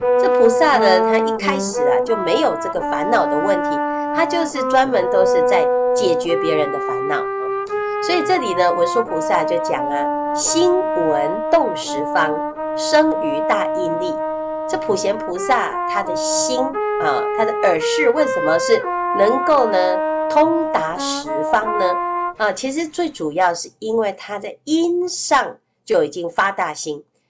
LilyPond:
\new Staff \with { instrumentName = "trombone" } { \time 4/4 \tempo 4 = 86 b4 a4 g8 b8 e'4 | d'2~ d'8 c'8 b4~ | b4 g'2 gis'4 | f'4 dis'4 d'4 dis'4~ |
dis'4 d'4 dis'2~ | dis'2 g'8 f'8 dis'4 | gis'4. ais'8 c''4 f'4 | dis'2 cis'8 dis'8 f'4 | }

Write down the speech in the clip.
这菩萨呢，他一开始啊就没有这个烦恼的问题，他就是专门都是在解决别人的烦恼啊。所以这里呢，文殊菩萨就讲啊，心闻动十方。生于大因力，这普贤菩萨他的心啊，他的耳识为什么是能够呢通达十方呢？啊，其实最主要是因为他在因上就已经发大心，